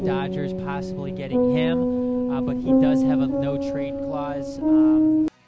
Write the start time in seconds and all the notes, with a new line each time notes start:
0.00 F#3
1.31 B3
2.66 C4
3.29 C#4
4.61 D#4